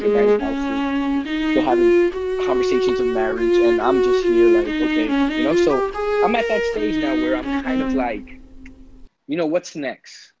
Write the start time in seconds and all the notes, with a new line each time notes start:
0.00 G#3
0.39 C#4
1.25 D#4
1.68 F4
2.12 F#4
3.37 F4
3.80 F#4
4.22 F4
4.66 D#4
5.07 C#4
5.29 D#4
5.50 F4
5.69 G4
5.94 G#4
6.36 A#4
6.77 D#4
7.44 C#4
7.63 C4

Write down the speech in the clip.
They're buying houses. They're having conversations of marriage, and I'm just here like, okay, you know. So I'm at that stage now where I'm kind of like, you know, what's next?